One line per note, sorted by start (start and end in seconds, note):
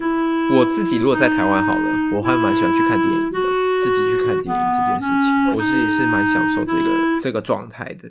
0.00 1.11 E4
1.11 2.22 D#4
2.22 3.31 E4
3.31 4.42 F#4
4.45 5.00 B3
5.00 5.56 C#4
5.56 6.65 D#4
6.65 7.21 E4